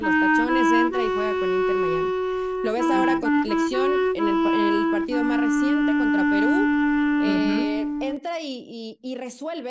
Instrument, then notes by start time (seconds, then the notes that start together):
clarinet
0.01 D#4
0.46 E4
0.90 F#4
2.76 E4
3.21 D4
3.47 E4
3.70 F#4
4.15 E4
5.08 D4